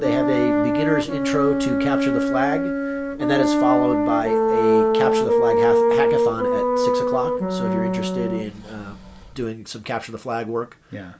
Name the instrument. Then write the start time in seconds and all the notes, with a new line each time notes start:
bassoon
0.00 D4
1.06 C#4
3.18 D4
4.23 A3
5.26 A#3
6.36 B3
7.38 F#3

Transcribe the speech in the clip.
They have a beginner's intro to capture the flag, and that is followed by a capture the flag hath- hackathon at six o'clock. So if you're interested in uh, doing some capture the flag work, Yeah.